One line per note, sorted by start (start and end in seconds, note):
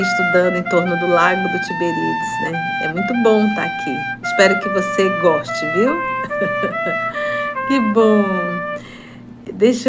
0.00 0.42 F5
0.43 0.64 E5
0.65 0.85 F5
0.85 1.67 G5
1.67 2.51 A5
2.52 2.94 G5
2.95 3.13 F5
3.13 4.18 G5
4.23 4.61 F5
4.61 5.45 D5
5.47 5.86 E5
5.86 6.28 C5
6.29 6.71 D5
6.71 7.13 E5
7.13 7.55 D5
7.55 7.97 C5
7.99 8.83 D5